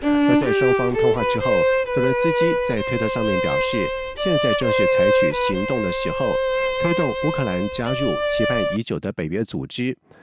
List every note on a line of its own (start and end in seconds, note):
0.01 0.44 D4
0.44 0.90 G4
0.94 1.16 A4
1.16 1.39 B4
1.39 1.85 C5
1.85 2.76 B4
2.76 4.15 C5
4.16 4.62 D5
4.62 5.31 C5
5.31 5.53 B4
5.53 7.84 C5
7.84 8.77 D5